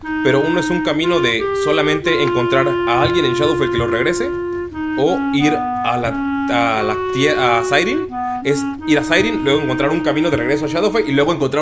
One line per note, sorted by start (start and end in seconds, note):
0.02 1.00 D#4
1.00 1.34 F4
1.37 2.02 G4
2.02 4.71 F4
4.71 5.04 D#4
5.04 5.37 C#4
5.37 6.05 B3
6.05 6.73 C#4
6.76 8.08 F#4
8.08 8.42 B3
8.42 8.75 C#4
8.78 11.46 D#4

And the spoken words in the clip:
Pero uno es un camino de solamente encontrar a alguien en Shadowfell que lo regrese. O ir a la, a la a Siren. Es ir a Siren, luego encontrar un camino de regreso a Shadowfell y luego encontrar